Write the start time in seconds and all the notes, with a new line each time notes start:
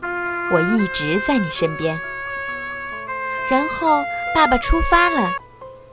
0.02 F4
0.77 C5
1.55 C#5
3.07 C5
3.86 F5
4.63 C#5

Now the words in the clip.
：“我一直在你身边。”然后爸爸出发了。